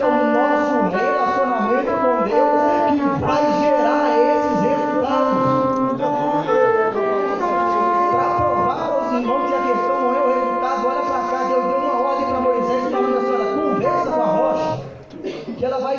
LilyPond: \new Staff \with { instrumentName = "trombone" } { \time 4/4 \tempo 4 = 130 d'2 fis'2 | e'4 d'4. cis'8 d'4~ | d'2. c'4~ | c'4 d'4 a'4 g'4 |
f'2. e'4 | f'1~ | f'1 | g'2 f'8 dis'4. | }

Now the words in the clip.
é o nosso relacionamento com Deus que vai gerar esses resultados. Para provar para os irmãos que a questão não é o resultado, olha para cá, Deus deu uma ordem para Moisés falando assim: olha, conversa com a rocha, que ela vai